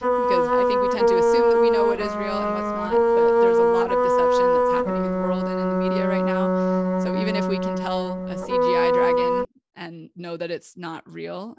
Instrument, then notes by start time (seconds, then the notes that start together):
bassoon
0.00 B3
0.98 A#3
1.98 G#3
2.89 A#3
3.87 B3
4.84 F#3
8.48 B3